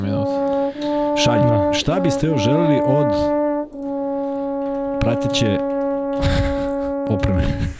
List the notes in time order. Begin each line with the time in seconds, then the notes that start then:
0.00 C#4
0.72 D4
1.86 C#4
2.21 D4
3.71 C#4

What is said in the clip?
minuta. Šalj, Da. šta biste još želeli od prateće opreme?